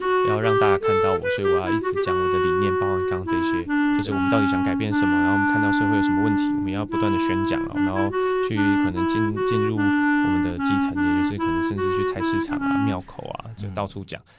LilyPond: \new Staff \with { instrumentName = "clarinet" } { \time 4/4 \tempo 4 = 148 fis'4 g'4 a'4 b'8 g'8 | e'8 fis'16 g'16 fis'2. | e'4 d'4 cis'2 | d'1~ |
d'4 e'2 d'8 e'8 | fis'4 d'4 e'4 fis'4 | d'2 cis'4 d'4 | e'4 fis'4 e'8. d'16 cis'4 | }